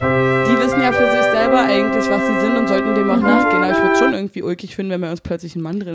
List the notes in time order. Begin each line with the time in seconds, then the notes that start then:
0.00 C3 G4 C5 E5
0.46 C4
0.70 F5
0.90 B3 D5 G5
1.37 C4 C5 E5
3.21 D4 F4 B4 F5
3.43 A4
3.67 E4 G4 G5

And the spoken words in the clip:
Die wissen ja für sich selber eigentlich, was sie sind und sollten dem auch nachgehen. Aber ich würde es schon irgendwie ulkig finden, wenn bei uns plötzlich ein Mann drin